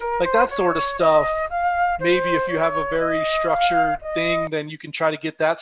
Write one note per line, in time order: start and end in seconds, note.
0.00 0.23 A#4
0.23 0.48 C5
0.50 0.99 C#5
0.99 1.49 D#5
1.49 1.99 F5
1.99 2.48 C5
2.48 2.97 C#5
2.98 3.47 D#5
3.47 3.96 F5
4.01 4.47 D#5